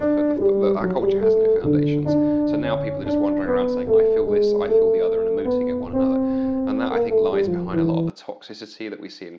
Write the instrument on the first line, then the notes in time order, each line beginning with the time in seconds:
tuba
0.00 D4
0.39 G3
0.82 F#3
1.01 G3
1.20 A3
1.63 D3
2.05 D4
2.62 C#4
3.05 D4
3.46 B3
3.87 A3
4.25 G#3
4.68 A3
5.45 B3
5.92 C4
6.90 A#3
7.09 A3
7.31 G3
7.46 F3
7.72 E3